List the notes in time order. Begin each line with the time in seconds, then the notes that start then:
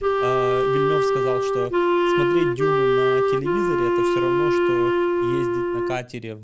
0.01 G4
1.70 F4
2.56 G4
3.42 F4